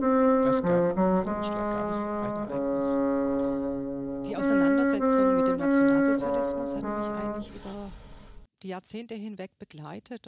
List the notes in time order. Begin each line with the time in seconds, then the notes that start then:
0.00 C4
0.62 F3
0.95 F#3
1.24 G#3
2.47 C#3
4.36 C#4
4.98 C4
5.57 C#4
6.18 C#3
6.81 G#3